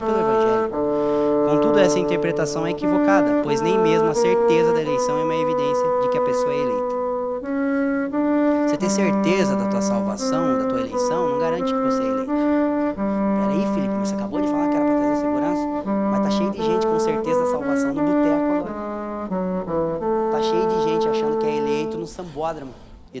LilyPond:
\new Staff \with { instrumentName = "bassoon" } { \time 4/4 \tempo 4 = 87 a4 d2. | d'4 a4 ais4 b4~ | b2~ b8. cis'4 d'16~ | d'8. g2 c'4 b16~ |
b8. c'4 d'4 g4~ g16~ | g8. d'2~ d'16 g4 | a4 b8 cis'8 d'4 gis4 | fis8 e8 a2. | }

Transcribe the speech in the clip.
pelo Evangelho. Contudo, essa interpretação é equivocada, pois nem mesmo a certeza da eleição é uma evidência de que a pessoa é eleita. Você ter certeza da tua salvação, da tua eleição, não garante que você é eleito. Espera aí, Felipe, mas você acabou de falar que era para trazer segurança, mas tá cheio de gente com certeza da salvação no boteco agora. Tá cheio de gente achando que é eleito no sambódromo e